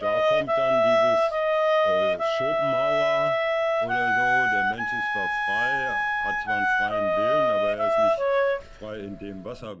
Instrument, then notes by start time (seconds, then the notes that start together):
clarinet
0.00 D#5
0.46 E5
1.30 D#5
2.17 E5
3.88 F#5
4.77 G#5
6.46 F#5
6.89 D#5
7.77 E5
8.17 C#5